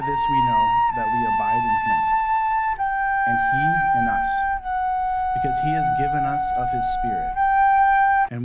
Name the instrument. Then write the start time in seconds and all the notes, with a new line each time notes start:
flute
0.00 A#5
0.91 A5
2.77 G5
4.59 F#5
7.35 G5